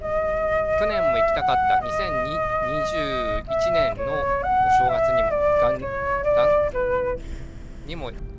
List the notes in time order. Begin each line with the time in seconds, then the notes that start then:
0.00 D#5
0.91 E5
1.39 F#5
1.80 D#5
3.47 E5
3.97 C#5
4.42 F#5
4.88 E5
5.30 D5
5.81 C#5
6.23 D5
6.73 B4